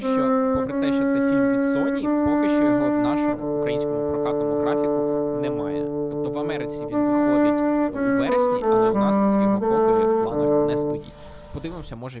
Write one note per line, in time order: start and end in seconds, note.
0.00 0.67 C4
0.67 2.01 C#4
2.01 3.36 D4
3.37 6.90 D3
6.90 7.91 D4
7.93 8.25 C#4
8.25 8.59 B3
8.60 8.92 A3
8.92 9.59 G3
9.59 10.27 A3
10.30 10.97 D3